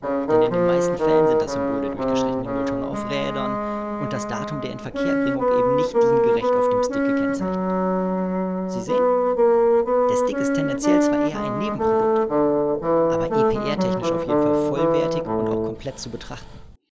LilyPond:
\new Staff \with { instrumentName = "bassoon" } { \time 4/4 \tempo 4 = 122 cis8 dis8 f4 dis4 cis4 | c4 cis4 gis2~ | gis2 cis'4 b4 | ais4 b4 cis'4 fis4~ |
fis2 b4 ais4 | b4 cis'4 d'4 gis4 | a4 d4 e4 a8 gis8 | fis8 e8 d4 e4 a,4 | }